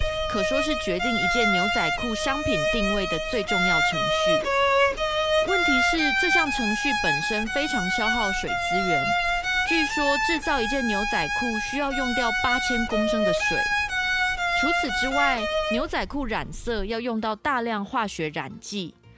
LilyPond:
\new Staff \with { instrumentName = "violin" } { \time 4/4 \tempo 4 = 121 dis''2 f''2 | dis''2. f''4 | dis''4 cis''4 dis''4 f''4 | g''4 gis''2 fis''4~ |
fis''4 f''2 fis''8 gis''8 | a''4 gis''2. | fis''2 dis''4 gis''4 | fis''4 f''4 fis''8 f''8 dis''4 | }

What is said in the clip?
可说是决定一件牛仔裤商品定位的最重要程序。问题是，这项程序本身非常消耗水资源，据说制造一件牛仔裤需要用掉八千公升的水。除此之外，牛仔裤染色要用到大量化学染剂。